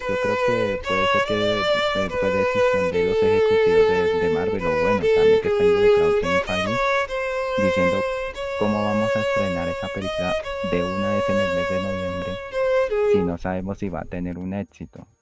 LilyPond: \new Staff \with { instrumentName = "violin" } { \time 4/4 \tempo 4 = 144 b'2 cis''4 d''4~ | d''4 b'2 a'4~ | a'2. b'4 | a'4 gis'2 cis''8 dis''8 |
cis''4 c''2. | cis''1 | dis''4 cis''2.~ | cis''2 c''4 gis'4 | }